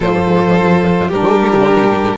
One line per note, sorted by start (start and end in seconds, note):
0.00 1.09 F3
0.00 1.11 F4
0.00 1.07 A4
0.00 1.10 C5
1.07 2.16 G3
1.07 2.16 D4
1.07 2.16 G4
1.07 2.16 A#4